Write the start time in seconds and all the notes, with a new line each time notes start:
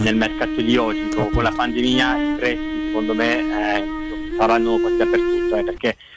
0.00 D#4
1.91 D4
2.38 D#4
4.30 F4